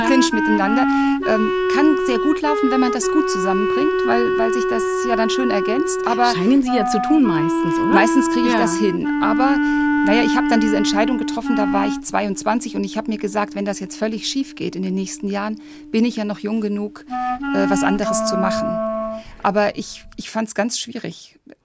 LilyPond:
\new Staff \with { instrumentName = "clarinet" } { \time 4/4 \tempo 4 = 100 e'8 dis'8 cis'4 fis'2 | gis'4 fis'2.~ | fis'2. b4 | e'2. d'4~ |
d'2. cis'4 | d'1~ | d'1~ | d'8 b8 cis'4 a2 | }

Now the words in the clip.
im Clinch miteinander, ähm, kann sehr gut laufen, wenn man das gut zusammenbringt, weil, weil sich das ja dann schön ergänzt. Aber Scheinen Sie ja zu tun meistens, oder? Meistens kriege ich ja. das hin. Aber naja, ich habe dann diese Entscheidung getroffen, da war ich 22 und ich habe mir gesagt, wenn das jetzt völlig schief geht in den nächsten Jahren, bin ich ja noch jung genug, äh, was anderes zu machen. Aber ich, ich fand es ganz schwierig.